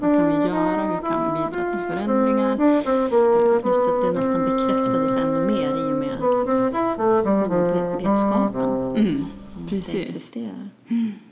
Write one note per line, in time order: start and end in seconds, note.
0.00 0.50 D4
0.50 1.02 D#4
1.02 1.51 E4
1.51 2.03 F4
2.06 2.57 C4
2.57 2.83 D4
2.84 3.10 C4
3.10 3.61 A#3
3.62 4.13 B3
4.13 6.19 C4
6.19 6.45 B3
6.45 6.71 C4
6.72 6.97 E4
6.97 7.23 A3
7.24 7.48 G3
7.48 8.00 F3
8.03 8.51 G3
8.51 9.03 C3